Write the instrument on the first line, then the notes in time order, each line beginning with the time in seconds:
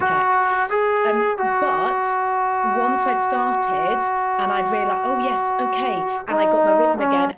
trombone
0.00 F#4
0.69 G#4
1.37 F#4
6.30 D#4
6.98 C#4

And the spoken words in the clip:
tech. Um, but once I'd started and I'd realized, oh yes, okay, and I got my rhythm again,